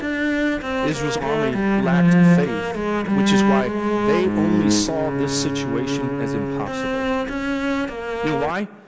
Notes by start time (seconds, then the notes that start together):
0.00 D4
0.61 C4
0.92 A#3
1.23 A3
1.53 G3
1.83 F3
2.44 A#3
2.75 G#3
3.07 G3
3.63 G#3
4.24 G#2
4.86 C#3
6.66 C4
7.28 C#4
7.88 A#3